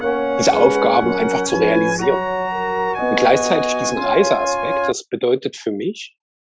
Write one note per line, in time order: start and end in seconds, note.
0.00 0.49 A#3
0.00 1.98 C#4
0.00 0.50 C#5
0.00 1.48 F#5
0.50 0.99 G#3
0.50 0.99 B4
1.02 1.52 F#3
1.02 1.49 A#4
1.48 1.99 F3
1.48 1.98 B4
1.48 1.98 G#5
1.98 2.98 F#3
1.98 3.95 F#4
1.98 2.49 C#5
1.98 2.94 A#5
2.51 2.96 A#4
2.94 3.97 B3
2.94 3.94 D#5
2.94 4.91 G#5
3.95 4.92 C#4
3.95 4.92 F4
3.95 4.92 C#5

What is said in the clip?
diese Aufgaben einfach zu realisieren. Und gleichzeitig diesen Reiseaspekt, das bedeutet für mich,